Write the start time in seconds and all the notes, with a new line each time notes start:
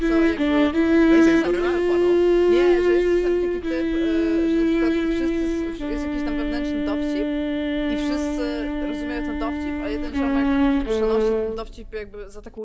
0.00 E4
0.37 D4
0.73 E4
1.45 F4
3.62 E4
5.78 D4
10.12 C#4
10.85 A3